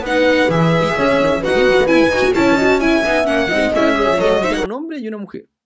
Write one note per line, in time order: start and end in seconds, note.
0.00 0.46 B3
0.00 0.49 D#4
0.00 0.94 B4
0.00 0.50 F#5
0.49 0.95 E3
0.49 1.41 G#4
0.49 1.43 E5
0.95 1.43 C#4
0.95 1.39 C#5
1.39 1.89 D#4
1.39 1.87 F#4
1.39 2.32 B4
1.39 1.86 F#5
1.86 2.10 E4
1.86 2.09 E4
1.86 2.33 G#5
2.09 2.32 D#4
2.09 2.34 F#4
2.34 3.03 C#4
2.34 2.57 E4
2.34 2.55 C#5
2.34 2.80 A5
2.55 2.80 F#4
2.55 2.78 D#5
2.79 3.03 E4
2.79 3.48 E5
2.79 3.26 G#5
3.04 3.27 B3
3.04 3.24 D#4
3.24 3.50 A#3
3.24 3.47 C#4
3.24 3.72 F#5
3.48 3.73 C4
3.48 3.72 D#4
3.48 3.94 D#5
3.75 4.17 C#4
3.75 3.95 E4
3.75 4.20 E5
3.95 4.18 G#4
3.95 4.41 C#5
4.17 4.63 F#3
4.17 4.41 A4
4.17 4.43 D#5
4.41 4.65 D#4
4.41 4.52 C5
4.41 4.53 E5
4.53 4.66 A#4
4.53 4.64 F#5